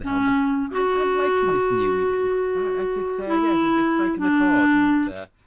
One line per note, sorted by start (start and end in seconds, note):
0.03 0.71 C#4
0.71 3.26 F#4
3.27 4.18 E4
4.18 5.11 D4